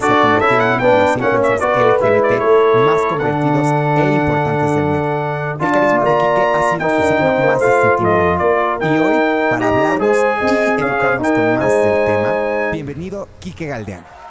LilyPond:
<<
  \new Staff \with { instrumentName = "trumpet" } { \time 4/4 \tempo 4 = 150 d''4 e''8 fis''8 g''4 fis''8 e''8 | d''4 e''8 d''8 cis''2 | fis''1~ | fis''2 a''4 ais''4~ |
ais''4 g''2 f''4 | dis''4 d''4 g''2 | ais''4 gis''2 f''4 | g''4 gis''2. | }
  \new Staff \with { instrumentName = "horn" } { \time 4/4 a'2 b'4 cis''4 | b'2 a'2~ | a'1~ | a'2 d''2~ |
d''4 ais'4 c''2 | a'4 ais'2. | dis''8. cis''16 c''4 dis''4 cis''8 c''8 | ais'4 c''2. | }
  \new Staff \with { instrumentName = "trombone" } { \time 4/4 fis'4 e'4 d'4 cis'4 | fis'4 e'2. | d'1~ | d'2 f'2~ |
f'4 dis'2 f'4~ | f'2 dis'2 | g'4 gis'2. | dis'1 | }
  \new Staff \with { instrumentName = "tuba" } { \time 4/4 d'4 cis'4 b4 ais4 | b8 a8 gis4 a2 | d1~ | d2 d'4 ais4~ |
ais4 dis'8 d'8 c'8 ais8 a4 | f4 ais4 dis'2~ | dis'4 gis4 c'4 cis'4 | dis'4 gis2. | }
>>